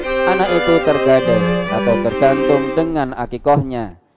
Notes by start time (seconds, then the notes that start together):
0.00 C4 G4 C5 G5
0.41 B3 G#4 D5 F5
0.63 G4
0.81 C4 C5 D#5
1.05 D5
1.24 F3 G#4
1.66 G3 G4 B4
1.87 F4
2.08 C4 D#4 G4 C5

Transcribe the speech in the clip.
anak itu tergadai atau tergantung dengan akikohnya